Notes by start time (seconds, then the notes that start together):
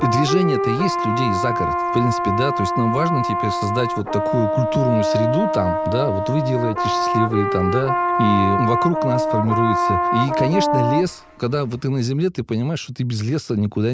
0.00 F4
0.27 G4
0.79 F4
4.08 D#4
6.75 F4
7.30 G4
7.86 F4
8.92 D#4
9.49 F4
10.28 D#4
10.51 D4